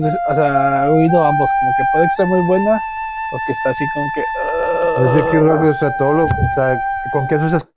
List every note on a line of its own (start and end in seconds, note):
0.00 1.07 F5
1.07 2.15 G5
2.15 5.42 A5
5.43 7.61 G5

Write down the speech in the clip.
sé, o sea, he oído ambos, como que puede que sea muy buena, o que está así como que. Es de Chris Rock, "Ugh". o sea, todo lo, o sea, ¿con qué asocias